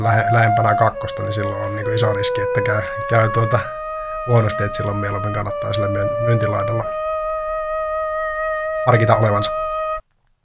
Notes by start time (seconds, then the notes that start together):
0.00 F5
0.92 C#5
1.82 B4
2.72 C#5
3.62 D#5
5.45 D5
6.81 D#5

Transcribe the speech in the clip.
lähe, lähempänä kakkosta, niin silloin on niin kuin iso riski, että käy, käy tuota huonosti, että silloin mieluummin kannattaa sillä myyntilaidalla harkita olevansa.